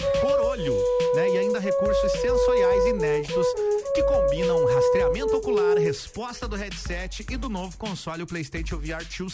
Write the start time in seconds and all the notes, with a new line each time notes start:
0.00 C#5
0.56 B4
1.62 C#5
2.15 B4
2.97 A4
3.29 B4
3.54 G#4
3.82 C#5
4.36 B4
5.18 A4
5.42 G#4